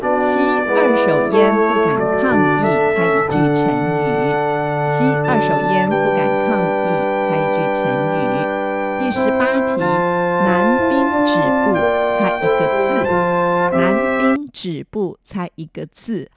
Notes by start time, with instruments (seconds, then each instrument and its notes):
0.00 tuba B3, trombone D4, horn F#4, trumpet D5
0.64 tuba G#3, trombone B3, horn E4
1.30 trombone A3, tuba A3, trumpet C#5
1.96 tuba F#3, horn F#4, trumpet D5
2.30 tuba D3, trombone D4
2.60 tuba A3, horn A4, trumpet E5
2.94 trombone C#4
3.30 tuba D3, trombone D4, trumpet F#5
5.23 tuba F#3, trumpet A5
5.87 tuba G3, horn B4, trumpet G5
9.14 tuba C4, trombone E4, horn C5
9.79 tuba F3, trombone F4, trumpet A5
10.46 tuba F4
10.79 tuba E4
11.11 tuba D4, horn D5
11.41 tuba C4
11.74 tuba A#3, trumpet G5
12.40 tuba A3, trombone E4, horn C5
12.72 tuba G3
13.04 tuba F3, trombone F4, trumpet A5
13.71 tuba C4, trombone G4, trumpet E5